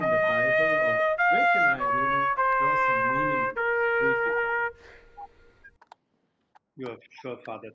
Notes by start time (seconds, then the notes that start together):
0.00 D#5
1.18 F5
1.78 C#5
2.37 C5
3.55 A#4